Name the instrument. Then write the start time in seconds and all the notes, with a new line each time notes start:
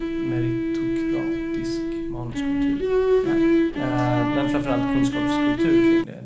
viola
0.00 E4
2.34 C#4
2.80 F#4
3.25 E4
3.75 D4
4.64 C#4
5.12 D4
5.58 E4